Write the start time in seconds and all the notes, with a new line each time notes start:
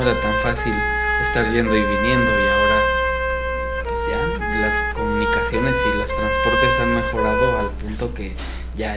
0.00 C5
0.56 G#4
1.65 C5
3.84 A#4
4.39 G#4
4.96 A#4
5.52 B4
6.08 C5
7.15 B4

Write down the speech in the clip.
era tan fácil estar yendo y viniendo y ahora pues ya las comunicaciones y los transportes han mejorado al punto que ya